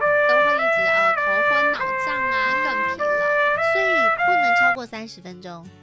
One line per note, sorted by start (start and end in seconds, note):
0.00 0.58 D5
0.58 1.16 E5
1.16 1.75 D5
1.79 2.98 C5
2.98 3.57 D5
3.57 4.16 E5
4.18 4.75 F5